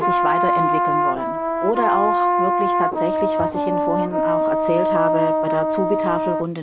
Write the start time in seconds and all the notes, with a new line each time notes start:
0.00 F4
1.16 E4
1.74 F4
2.94 D#4
3.52 D4
4.10 D#4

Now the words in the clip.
sich weiterentwickeln wollen. Oder auch wirklich tatsächlich, was ich Ihnen vorhin auch erzählt habe, bei der Zubi-Tafelrunde